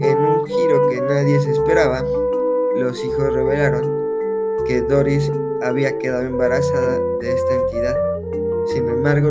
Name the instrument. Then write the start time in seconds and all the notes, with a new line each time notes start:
horn
0.00 A4
0.49 B4
0.94 C#5
1.21 B4
1.45 A4
1.96 B4
2.95 A4
6.28 B4
7.24 C5
7.72 D5
8.22 A#4